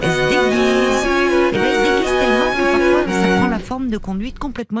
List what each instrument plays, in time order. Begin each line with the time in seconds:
0.00 cello B3, viola F#4, violin D#5 F#5
0.50 cello C4, violin G#5
1.03 cello C#4, viola F4, violin C#5
1.29 violin B4
1.51 cello D#4, viola F#4, violin A#4 F#5
1.83 cello C#4
2.02 cello B3, violin D#5 G#5
2.52 cello C#4, viola F4, violin C#5
2.79 violin B4
3.05 cello F#3, viola C#4, violin A#4 F#5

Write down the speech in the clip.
elle se déguise. Et ben, elle se déguise tellement que parfois ça prend la forme de conduite complètement